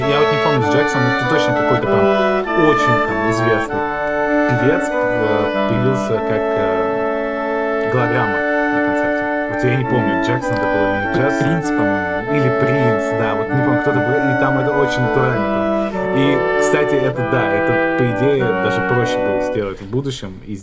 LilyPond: <<
  \new Staff \with { instrumentName = "clarinet" } { \time 4/4 \tempo 4 = 98 e''4 fis''2 e''4 | a''4. g''8 fis''2~ | fis''4 e''2.~ | e''4 fis''2~ fis''8 g''8 |
a''4 g''2 fis''4 | e''2 fis''2~ | fis''4 e''4 d''2 | b'2 ais'4 b'4 | }
  \new Staff \with { instrumentName = "oboe" } { \time 4/4 cis''4 d''4. e''8 b'4 | d''4 cis''4 a'2 | b'2 a'2~ | a'1~ |
a'4 b'4 a'2~ | a'1 | b'2 a'2 | g'2 fis'2 | }
  \new Staff \with { instrumentName = "horn" } { \time 4/4 a'2 d'4 g'8 fis'8 | e'8 d'8 e'4 d'2~ | d'2 cis'2~ | cis'4 d'2. |
e'4 d'4 e'4 d'4 | cis'2 d'2~ | d'4 e'4 fis'2 | e'4. d'8 cis'4 d'4 | }
  \new Staff \with { instrumentName = "bassoon" } { \time 4/4 a4 d'8 cis'8 b8 a8 g4 | a2 d4 d'8 cis'8 | b8 a8 g4 a2~ | a4 d'2. |
cis'4 b4 cis'4 d'4 | a2 d'4 cis'4 | b8 a8 g4 fis8 e8 d4 | e2 fis4 b,4 | }
>>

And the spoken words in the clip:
я вот не помню с Джексоном, но тут точно какой-то прям очень там известный певец э, появился как э, голограмма на концерте. Вот я не помню, mm. Джексон это был или не Джексон. Принц, по-моему, нет? Или Принц, да, вот не помню, кто-то... И там это очень натурально прям. И, кстати, это, да, это, по идее, даже проще будет сделать в будущем и с